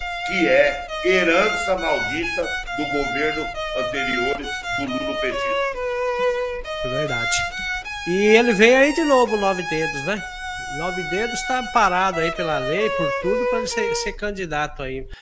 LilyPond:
\new Staff \with { instrumentName = "violin" } { \time 4/4 \tempo 4 = 136 f''2 dis''4 f''4 | fis''4 gis''8 fis''8 f''2 | dis''4 f''4 fis''8 f''8 dis''4 | cis''4 b'2 dis''4 |
f''4 fis''8. gis''2~ gis''16 | ais''4 gis''2 fis''4~ | fis''2.~ fis''8 e''8 | dis''4 cis''4 b'4 ais'4 | }